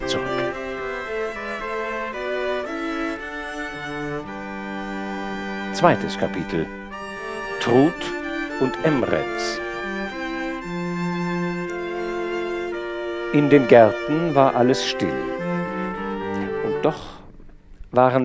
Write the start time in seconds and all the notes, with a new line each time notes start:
0.00 C3 E4 G4 C5
0.25 F4 D5
0.50 C4 G4 C5 E5
0.80 B3
1.04 A3 A4
1.33 G#3 B4 D5
1.59 A3 A4 C5
2.12 B3 F#4 B4 D5
2.63 C#4 E4 A4 E5
3.18 D4 F#5
3.74 D3
4.24 G3 B4 G5
6.89 G4 D5 A#5
7.18 A3
7.43 A#3
7.71 C4
7.94 D4 F4 A5
8.23 E4 G5
8.49 F4 A4 A5
8.75 C4 G5
9.02 A#3 D5 F5
9.27 A3
9.57 A#3 G5
9.83 G3
10.10 C4 E4 C5
10.61 F3 F4 A5
11.67 A3 F5
12.71 A#3 A#4 D5
14.33 B3 G#4
14.60 G4
14.87 C4 C5
15.14 E4
15.38 F3 F4 A4
15.66 F#3 D#4
15.95 G3 D4 A#4
16.19 G2 G4
16.45 D3 A4
16.74 F#4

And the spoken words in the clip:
zurück. Zweites Kapitel. Trud und Emrens. In den Gärten war alles still. Und doch waren